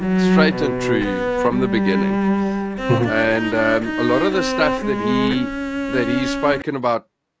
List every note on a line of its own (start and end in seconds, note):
0.00 0.50 F#3
0.50 1.01 B2
1.03 1.51 B3
1.51 2.77 G3
2.77 3.03 C4
3.04 3.29 D4
3.31 3.55 D#4
3.55 3.81 D4
3.84 4.32 D#4
4.32 4.81 C4
4.81 5.31 G#3
5.33 6.60 C#4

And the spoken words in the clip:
straight and true from the beginning, Mhm. and um, a lot of the stuff that he that he's spoken about